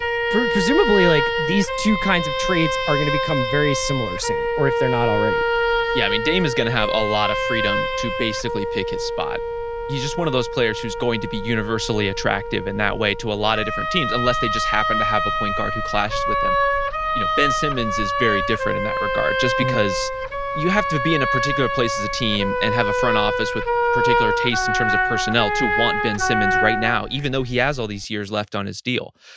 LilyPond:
\new Staff \with { instrumentName = "oboe" } { \time 4/4 \tempo 4 = 71 ais'2 c''2~ | c''4 ais'2. | c''2 ais'2~ | ais'1 |
dis''2. cis''4 | dis''4 cis''4 c''2 | cis''2~ cis''8 b'4. | ais'4 fis'4 gis'4 fis'4 | }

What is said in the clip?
pre- presumably, like these two kinds of trades are going to become very similar soon, or if they're not already. Yeah, I mean, Dame is going to have a lot of freedom to basically pick his spot. He's just one of those players who's going to be universally attractive in that way to a lot of different teams, unless they just happen to have a point guard who clashes with him. You know, Ben Simmons is very different in that regard, just Mhm. because you have to be in a particular place as a team and have a front office with particular taste in terms of personnel to want Ben Simmons right now, even though he has all these years left on his deal.